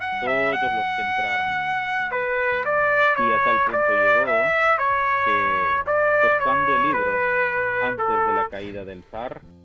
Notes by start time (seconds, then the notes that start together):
0.00 F#5
0.27 E5
0.52 F#5
2.11 B4
2.65 D5
3.15 C#5
3.72 D5
4.26 E5
4.78 C#5
5.86 D5
6.39 C#5
6.92 B4
7.98 A4